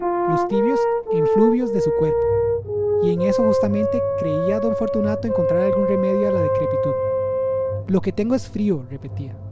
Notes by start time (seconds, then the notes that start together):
0.00 F4
0.50 A#4
1.06 A4
1.59 A#4
2.65 G#4
3.17 C5
3.69 C#5
5.27 C5